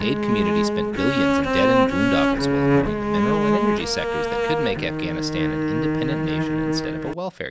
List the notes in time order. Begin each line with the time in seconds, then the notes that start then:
0.00 G#3
0.96 C#4
1.44 C4
1.89 C#4
2.37 C#3
2.84 G#3
3.79 A#3
4.76 D#3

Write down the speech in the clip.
aid community spent billions in dead end boondoggles while ignoring the mineral and energy sectors that could make Afghanistan an independent nation instead of a welfare